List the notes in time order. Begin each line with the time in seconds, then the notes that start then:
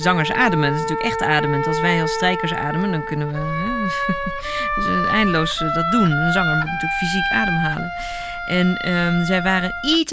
0.00 A4
3.34 C#5
4.42 D5
5.56 E5
6.09 F5
6.65 G5
7.77 F5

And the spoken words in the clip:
zangers ademen. Dat is natuurlijk echt ademend. Als wij als strijkers ademen, dan kunnen we dus, eindeloos dat doen. Een zanger moet natuurlijk fysiek ademhalen. En ehm, zij waren iets